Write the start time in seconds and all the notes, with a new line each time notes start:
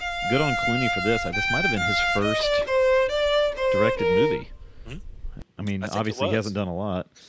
0.00 F5
1.32 G5
1.76 F5
2.21 D#5
2.41 D5
2.67 C5
3.08 D5
3.56 C5
3.97 A#4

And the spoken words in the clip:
good on Clooney for this. Uh, This might have been his first directed movie. I mean, I obviously he hasn't done a lot.